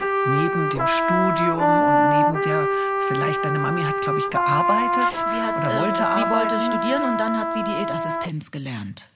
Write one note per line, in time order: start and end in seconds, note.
0.00 0.76 G4
0.78 1.57 E4
1.58 2.34 D4
2.34 4.31 G4
4.33 5.12 F4
5.12 8.28 E4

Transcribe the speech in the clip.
neben dem Studium und neben der, vielleicht deine Mami hat, glaube ich, gearbeitet sie hat, oder wollte äh, arbeiten. Sie wollte studieren und dann hat sie Diätassistenz gelernt.